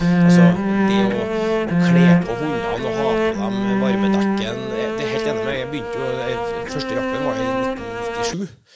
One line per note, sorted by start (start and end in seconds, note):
0.00 0.55 F3
0.55 1.11 G3
1.12 1.68 A3
1.69 2.22 F3
2.22 2.78 A#3
2.78 3.34 A3
3.34 4.43 G3
4.43 5.55 A3
5.56 6.67 A#3
6.68 7.77 C4
7.77 8.32 A#3